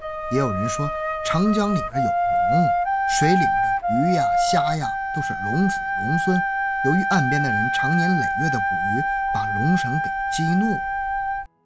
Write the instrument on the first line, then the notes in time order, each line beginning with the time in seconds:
flute
0.00 D#5
1.92 F5
2.84 G5
3.81 F5
4.79 G5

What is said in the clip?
也有人说长江里面有龙，水里面的鱼呀、虾呀都是龙子龙孙。由于岸边的人长年累月的捕鱼，把龙神给激怒了。